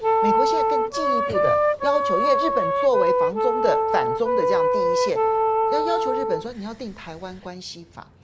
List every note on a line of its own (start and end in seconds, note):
0.00 0.90 A4
0.90 1.31 C#5
1.31 1.76 D5
1.78 2.89 C#5
2.89 3.32 B4
3.32 4.21 A4
4.22 5.12 B4
5.12 6.46 A4